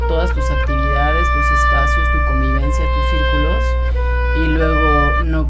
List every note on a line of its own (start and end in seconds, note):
0.00 0.33 A#4
0.36 0.67 C5
0.67 2.61 D5
2.61 3.92 C5
3.94 4.59 B4
4.59 5.24 D5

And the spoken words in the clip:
todas tus actividades, tus espacios, tu convivencia, tus círculos. Y luego no